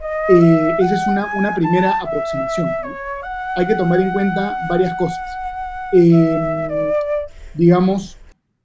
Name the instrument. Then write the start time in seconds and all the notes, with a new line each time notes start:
flute
0.00 D#5
0.39 E5
0.80 F#5
1.18 G#5
1.63 A5
2.03 E5
2.82 C#5
3.22 F#5
6.10 E5
6.69 D5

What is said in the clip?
Eh, esa es una, primera aproximación. Hay que tomar en cuenta varias cosas. Em, digamos,